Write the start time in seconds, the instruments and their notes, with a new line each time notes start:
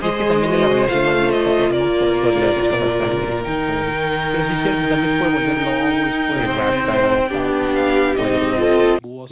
0.00 cello G#3, viola G#4, violin C5 D#5
0.45 viola F#4
0.87 cello A3, viola F4, violin F5
1.31 violin D#5
1.70 cello A#3, violin A#4 D5
2.61 cello A#2
3.42 cello D#3, viola D#4, violin G5
5.57 cello D#4
6.44 cello C4, violin C5
7.28 cello B3, viola D4, violin G4
7.74 violin F5
8.15 cello C4, viola D#4, violin D#5
8.56 viola F4, violin A4